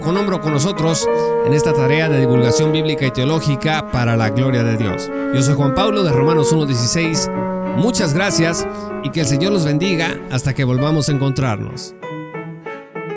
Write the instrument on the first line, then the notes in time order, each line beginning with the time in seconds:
bassoon
0.00 G#3
0.99 A#3
2.01 D#3
3.01 G#3
4.05 C#3
5.07 C#4
5.58 C4
6.07 A#3
6.58 G#3
7.12 F#3
8.12 G#3
9.15 C#3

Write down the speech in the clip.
con hombro con nosotros en esta tarea de divulgación bíblica y teológica para la gloria de Dios. Yo soy Juan Pablo de Romanos 1.16. Muchas gracias y que el Señor los bendiga hasta que volvamos a encontrarnos.